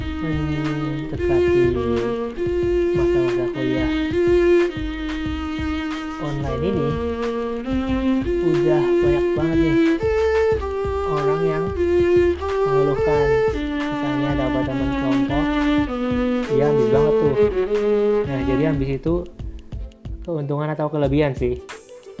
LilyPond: \new Staff \with { instrumentName = "viola" } { \time 4/4 \tempo 4 = 102 dis'2 f'4 ais4 | f'2 dis'4 f'4 | dis'2. ais4~ | ais4 c'4 f'2 |
e'4 a'4 g'2 | f'4 g'4 a'4 d'4~ | d'4 cis'4 d'4 b4 | a4. gis16 fis16 gis4 cis'4 | }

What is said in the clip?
mendekati masa-masa kuliah online ini udah banyak banget nih orang yang mengeluhkan misalnya dapat teman kelompok dia ambis banget tuh nah jadi ambis itu keuntungan atau kelebihan sih